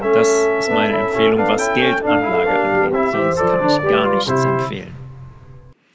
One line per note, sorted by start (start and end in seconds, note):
0.00 0.66 A3
0.00 0.69 C#4
0.00 2.46 A4
0.00 1.35 E5
0.66 0.89 B3
0.66 0.89 D4
0.89 1.14 C#4
0.89 1.12 E4
1.13 1.35 A3
1.13 1.36 C#4
1.35 1.57 B3
1.35 1.58 D4
1.35 1.58 F5
1.57 1.79 C#4
1.57 1.79 E4
1.57 2.03 G5
1.79 2.02 A3
1.79 2.01 C#4
2.01 2.22 D4
2.01 2.27 D4
2.01 2.92 F5
2.22 2.44 E4
2.29 2.48 A3
2.46 2.71 A#3
2.46 2.90 D4
2.46 3.14 G4
2.74 2.81 G3
2.81 2.91 B3
2.91 3.13 C4
2.91 3.13 E4
2.91 3.37 E5
3.13 3.36 E3
3.13 3.35 G4
3.13 3.81 C5
3.36 3.61 F3
3.36 3.58 A4
3.36 4.27 D5
3.59 3.81 D3
3.59 3.81 D4
3.81 4.26 G3
3.81 4.03 G4
3.81 4.26 B4
4.03 4.26 F4
4.26 4.72 C3
4.26 4.73 E4
4.26 4.70 G4
4.26 4.72 C5